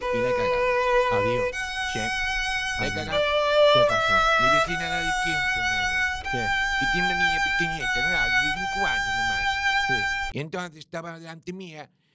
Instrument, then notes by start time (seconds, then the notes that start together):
violin
0.01 B4
1.52 F#5
3.11 D5
3.89 E5
4.67 F#5
6.24 G5
7.79 F#5
8.56 G5